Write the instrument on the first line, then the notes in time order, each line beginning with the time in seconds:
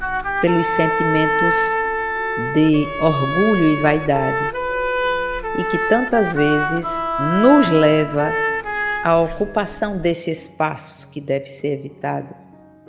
oboe
0.00 F#4
0.23 G4
0.45 A4
2.72 C#5
4.11 A4
4.53 B4
5.43 A4
6.11 G4
6.34 F#4
6.82 E4
8.17 A4
8.64 G#4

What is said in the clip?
pelos sentimentos de orgulho e vaidade e que tantas vezes nos leva à ocupação desse espaço que deve ser evitado.